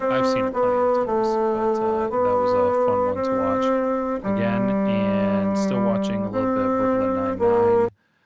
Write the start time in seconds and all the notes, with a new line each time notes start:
0.00 C4
0.53 B3
1.06 A3
2.10 B3
3.14 C4
4.23 G3
6.31 C4
7.38 A#3